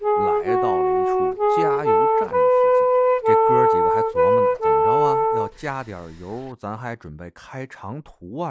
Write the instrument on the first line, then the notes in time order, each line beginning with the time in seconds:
saxophone
0.00 G#4
0.42 F#4
1.36 G#4
1.81 A4
2.30 B4
3.21 A4
4.12 B4
4.59 A4